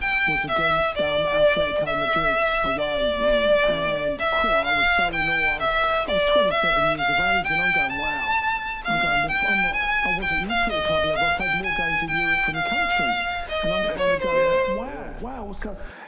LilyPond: \new Staff \with { instrumentName = "violin" } { \time 4/4 \tempo 4 = 129 g''4 e''4 d''2 | e''2 d''2~ | d''4 e''4 f''4 g''4 | e''4 d''4 e''4 f''4 |
g''4 a''2 f''4 | g''4 gis''4 g''8 f''8 dis''4 | f''8 g''8 gis''4 g''4 f''4~ | f''4 dis''4 cis''8 c''4. | }